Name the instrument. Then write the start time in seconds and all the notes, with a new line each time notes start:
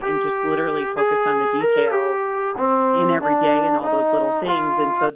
trombone
0.01 G4
0.96 G#4
1.60 A#4
1.91 G4
2.57 C4
3.20 D4
3.82 D#4
4.47 F4